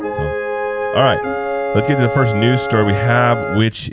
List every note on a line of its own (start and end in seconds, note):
0.00 1.22 G#3
0.00 3.60 G#4
0.00 1.22 C5
0.00 1.23 G#5
1.22 3.60 C#4
1.22 3.60 C#5
1.22 3.60 F5